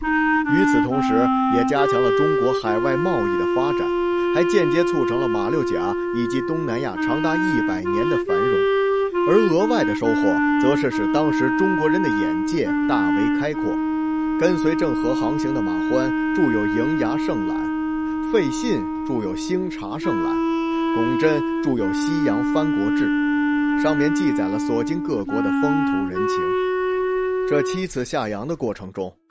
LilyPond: \new Staff \with { instrumentName = "clarinet" } { \time 4/4 \tempo 4 = 69 dis'8 d'8 c'4 g'4 f'4~ | f'1 | dis'4 f'8 g'4 f'8 dis'8 d'8~ | d'8 dis'2 d'4 dis'8~ |
dis'1~ | dis'2. e'4~ | e'4 d'2.~ | d'4 cis'4 fis'2 | }